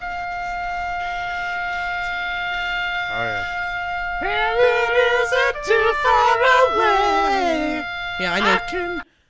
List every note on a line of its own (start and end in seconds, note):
0.00 5.54 F5
5.54 6.23 D5
6.26 7.30 E5
7.31 9.03 F5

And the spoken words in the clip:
oh yeah. Heaven Is it too far away? Yeah, I know. can